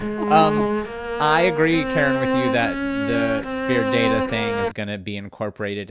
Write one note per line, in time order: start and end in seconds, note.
0.00 0.85 G#3
0.85 1.70 A#3
1.72 2.57 C4
2.57 3.43 C#4
3.43 4.29 C4
4.29 4.71 A#3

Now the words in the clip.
Um, I agree, Karen, with you that the sphere data thing is going to be incorporated